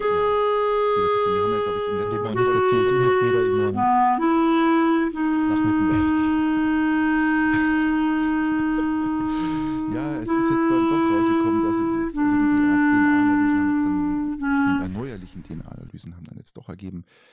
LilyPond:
\new Staff \with { instrumentName = "clarinet" } { \time 4/4 \tempo 4 = 129 gis'1~ | gis'4 fis'2. | b4 e'2 dis'4~ | dis'1~ |
dis'1~ | dis'2 e'2~ | e'2 d'2~ | d'2. cis'4 | }